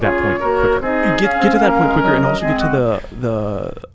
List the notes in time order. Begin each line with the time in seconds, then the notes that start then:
0.00 C#3 F4 G#4 C#5
0.39 A#3 F#4 A#4
0.80 C4 D#4 G#4 D#5
1.21 C#4 F5
1.38 C4
1.60 A#3 A#4
1.82 G#3
2.00 F#3 D#5
2.38 G#3 C4 G#4
2.59 F#4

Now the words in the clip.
that point quicker. get get to that point quicker and also get to the the